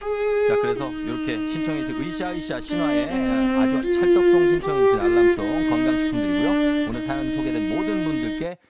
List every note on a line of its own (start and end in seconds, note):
0.01 0.76 G#4
0.76 2.68 D#4
2.69 3.07 D4
3.09 3.83 C4
3.83 4.60 F4
4.62 5.00 G4
5.00 5.37 F4
5.37 6.13 D#4
6.13 6.90 D4
6.93 8.45 D#4